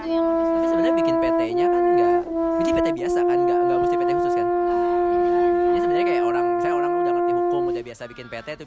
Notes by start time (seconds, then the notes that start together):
0.00 E4
1.49 F4
2.25 E4
2.97 F4